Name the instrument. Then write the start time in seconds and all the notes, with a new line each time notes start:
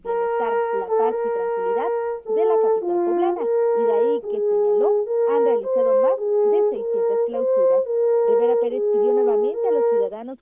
horn
0.04 A#4
0.88 A4
1.10 A#4
2.25 A4
2.81 F4
3.36 A#4
4.23 G#4
5.06 A#4
5.63 C5
6.17 G#4
6.75 A#4
7.32 C5
7.85 A#4
8.69 G#4
9.53 A#4